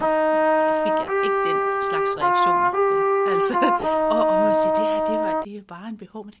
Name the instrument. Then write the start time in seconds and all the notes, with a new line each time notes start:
trombone
0.00 D#4
1.07 G4
2.21 F4
2.73 G4
3.53 F4
3.82 D#4